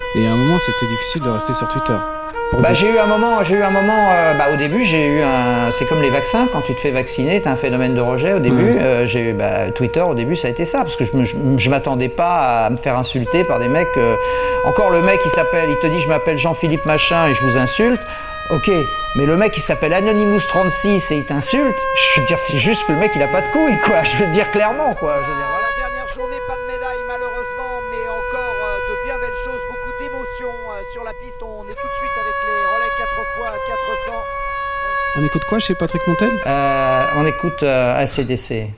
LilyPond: \new Staff \with { instrumentName = "oboe" } { \time 4/4 \tempo 4 = 51 b'4 dis'4 ais'4 gis'4 | b'2 ais'2~ | ais'2.~ ais'16 b'8.~ | b'2~ b'16 cis''4 dis''8.~ |
dis''8. cis''4. c''4 gis'8.~ | gis'4~ gis'16 cis''4 b'4.~ b'16~ | b'2. cis''4~ | cis''8 c''8 cis''4. c''8 cis''4 | }